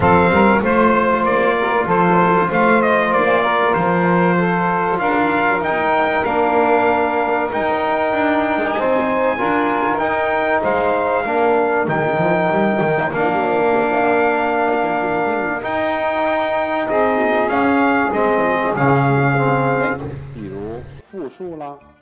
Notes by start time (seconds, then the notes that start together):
0.00 F3 C4 A4 F5
0.29 G3 A#4
0.61 A3 F4 C5
1.23 A#3 D5
1.59 A#4
1.85 F3 A4 C5
2.48 A3 C5 F5
2.82 D#5
3.11 A#3 D5
3.42 A#4
3.73 F3 C5
4.37 A4
4.99 D4 A#4 F5
5.60 D#4 G5
6.24 A#3 D4 F5
7.51 D#4 G5
8.12 D4
8.72 C4 C5 G#5
9.37 D4 F4 A#4
9.98 D#4 G5
10.62 G#3 C5 F5
11.24 A#3 D4 A#4
11.87 D#3 D#4 G5
12.17 F3
12.51 G3
12.80 D#3
13.12 A#3 D4 F5
15.62 D#4 G5
16.87 C4 G#4 D#5
17.47 C#4 F5
18.12 G#3 C4 D#5
18.76 C#3 C#4 F5
19.36 C4